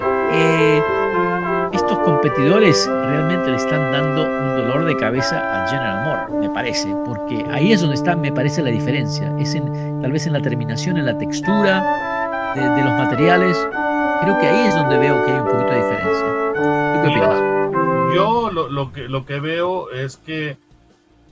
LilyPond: <<
  \new Staff \with { instrumentName = "trumpet" } { \time 4/4 \tempo 4 = 105 c''2. d''4~ | d''4 e''2.~ | e''4 g''2 fis''4~ | fis''1~ |
fis''1 | a''4. g''8 fis''4 e''4 | fis''4 g''4 fis''4 e''4~ | e''4 fis''4 b'4 c''4 | }
  \new Staff \with { instrumentName = "horn" } { \time 4/4 g'4 a'4. g'8 f'4 | b'4 c''2.~ | c''4 a'2.~ | a'1~ |
a'1~ | a'1~ | a'4 b'4 fis'4 b'4 | a'2 g'2 | }
  \new Staff \with { instrumentName = "trombone" } { \time 4/4 e'2 f'8 e'8 d'4 | g'1~ | g'4 e'2 d'4~ | d'1~ |
d'1 | e'8 d'8 e'4 d'4 cis'4 | d'1 | cis'4 d'2 c'4 | }
  \new Staff \with { instrumentName = "tuba" } { \time 4/4 c'8 ais8 a8 g8 f4 ais8 a8 | g4 c'2.~ | c'4 cis'2 d'4~ | d'4 d2.~ |
d2. d'4 | cis'2 d'4 a4 | d'8 cis'8 b4 a4 g4 | a4 d4 g4 e4 | }
>>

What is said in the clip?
eh, estos competidores realmente le están dando un dolor de cabeza a General Motors, me parece, porque ahí es donde está, me parece, la diferencia. Es en, tal vez en la terminación, en la textura de los materiales. Creo que ahí es donde veo que hay un poquito de diferencia. ¿Tú qué opinas? Yo lo, que, lo que veo es que